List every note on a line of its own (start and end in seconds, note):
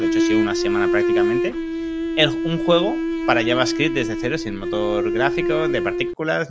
0.00 0.48 E4
0.48 1.51 F4
1.53 4.60 E4
4.61 6.14 F4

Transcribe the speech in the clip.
de hecho ha sido una semana prácticamente, el, un juego para JavaScript desde cero, sin motor gráfico, de partículas,